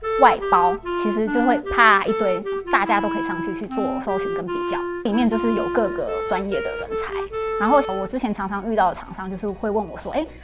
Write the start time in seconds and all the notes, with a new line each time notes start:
0.02 A4
0.38 G4
0.82 F4
1.23 D4
1.63 G4
2.05 A4
2.43 G4
2.64 F4
2.82 E4
3.67 C4
4.05 G4
4.44 F4
5.10 E4
5.28 F4
6.04 A4
6.49 A#4
6.87 A4
7.08 G4
7.30 A4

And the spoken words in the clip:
外包，其实就会啪一堆，大家都可以上去去做搜寻跟比较，里面就是有各个专业的人才。然后我之前常常遇到的厂商就是会问我说：“哎，